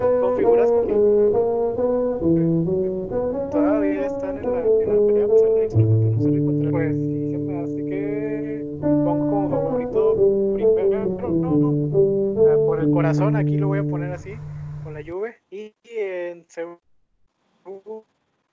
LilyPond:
\new Staff \with { instrumentName = "tuba" } { \time 4/4 \tempo 4 = 136 b4 ais4 gis4 ais4 | b4 e4 fis4 b8 cis'8 | d'4 cis'4 b8 a8 gis4 | a4 a,4 d2~ |
d1 | d'4. cis'8 b8 a8 g4 | a8 g8 fis8 e8 d4 g4 | a4 d2. | }